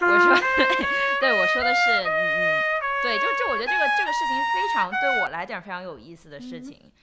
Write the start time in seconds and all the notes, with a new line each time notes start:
0.01 F4
0.41 C5
0.81 C#5
1.21 D#5
1.61 F5
2.04 D#5
2.81 C#5
3.65 G#5
4.05 A#5
4.91 F#5